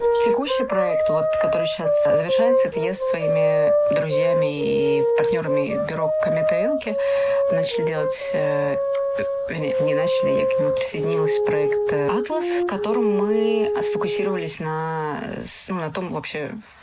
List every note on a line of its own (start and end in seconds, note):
0.00 0.44 A#4
0.46 0.68 C5
0.68 0.87 D5
0.87 1.78 D#5
1.82 2.26 D5
2.26 2.71 C5
2.72 2.95 A#4
2.98 3.19 C5
3.19 4.08 D5
4.08 4.54 C5
4.57 5.44 A#4
5.44 5.67 C5
5.68 5.90 D5
5.92 6.83 D#5
6.84 7.70 C#5
7.70 7.93 A#4
7.94 8.17 C5
8.17 9.54 C#5
9.56 10.92 C5
10.92 12.28 G#4
12.30 12.73 F4
12.73 14.55 G#4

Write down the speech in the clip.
Текущий проект, вот, который сейчас завершается, это я со своими друзьями и партнерами бюро Комета Энки начали делать э, не начали, я к нему присоединилась проект «Атлас», в котором мы сфокусировались на, ну, на том вообще,